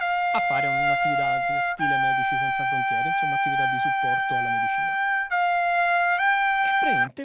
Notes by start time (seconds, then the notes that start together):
0.00 F5
1.78 G5
5.30 F5
6.18 G5